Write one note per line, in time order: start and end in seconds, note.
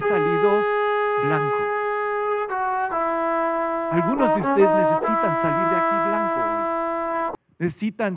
0.01 2.49 G#4
2.49 2.91 F#4
2.91 4.17 E4
4.18 4.39 D#4
4.42 4.60 C#4
4.60 5.02 D#4
5.03 7.33 E4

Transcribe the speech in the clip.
salido blanco. Algunos de ustedes necesitan salir de aquí blanco hoy. Necesitan